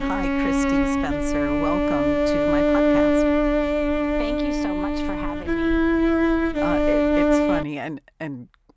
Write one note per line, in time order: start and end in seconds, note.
0.00 1.09 C#4
1.09 5.45 D4
5.46 6.54 E4
6.54 7.63 D4